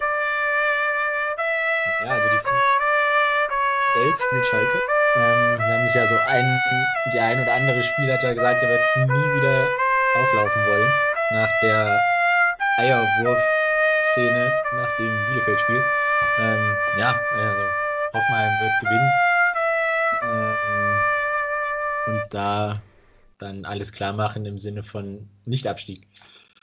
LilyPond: \new Staff \with { instrumentName = "trumpet" } { \time 4/4 \tempo 4 = 86 d''2 e''4 d''8 cis''8 | d''4 cis''4 b'4 d''4 | e''4 fis''4 e''2 | dis''4 b'4 c''4 d''4 |
e''4 f''4 g''4 dis''4~ | dis''4 d''2.~ | d''2 g''4 f''4 | e''4 d''2. | }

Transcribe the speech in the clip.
Ja, also die Fr- elf spielt Schalke. Ähm, wir haben es ja so ein, der ein oder andere Spieler hat ja gesagt, er wird nie wieder auflaufen wollen nach der Eierwurf-Szene nach dem Bielefeld-Spiel. Ähm, ja, also Hoffenheim wird gewinnen. Ähm, und da dann alles klar machen im Sinne von Nicht-Abstieg.